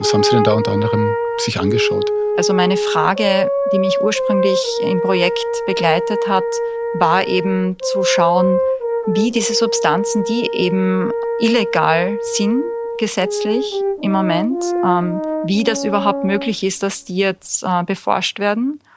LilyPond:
\new Staff \with { instrumentName = "horn" } { \time 4/4 \tempo 4 = 116 gis'4 ais'2 gis'4~ | gis'2 cis''2 | c''4 ais'2.~ | ais'2. c''4~ |
c''4 ais'8 a'8 ais'2~ | ais'1~ | ais'4. gis'4 g'8 dis'4 | f'4 dis'4 cis'2 | }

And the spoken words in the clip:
Was haben Sie denn da unter anderem sich angeschaut? Also meine Frage, die mich ursprünglich im Projekt begleitet hat, war eben zu schauen, wie diese Substanzen, die eben illegal sind, gesetzlich im Moment, ähm, wie das überhaupt möglich ist, dass die jetzt äh, beforscht werden